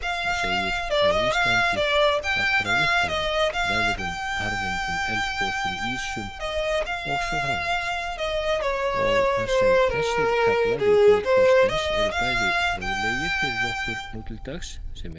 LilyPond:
\new Staff \with { instrumentName = "violin" } { \time 4/4 \tempo 4 = 136 f''2 d''8 dis''8 f''4 | d''4 g''4 f''4 dis''4 | f''4 g''2.~ | g''2~ g''8 dis''4 f''8~ |
f''2~ f''8 dis''4 cis''8~ | cis''4. c''4 ais'4.~ | ais'8 gis'4 c''4 dis''4 f''8~ | f''4 g''2. | }